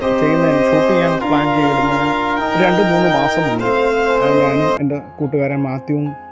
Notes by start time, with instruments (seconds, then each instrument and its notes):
0.00 tuba C4, trombone G4, violin C5 D#5
1.20 tuba D4, trombone F4, violin A#4 F5
2.36 tuba D#4, trombone D#4, violin G5
3.59 tuba A3, trombone C4, violin C5 F5
4.20 violin D#5